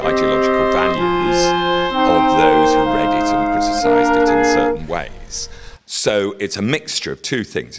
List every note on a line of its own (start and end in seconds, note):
0.00 0.97 C4
0.00 0.96 G4
0.00 3.81 C5
0.00 0.95 D#5
0.96 1.88 F3
0.96 1.92 F4
0.96 1.91 G#5
1.88 2.36 C4
1.88 3.80 D#4
1.88 2.85 G5
2.39 2.86 A#3
2.85 3.81 G#3
2.85 4.75 F5
3.80 4.77 A#3
3.80 4.75 D4
3.80 4.26 A#4
4.26 4.73 G#4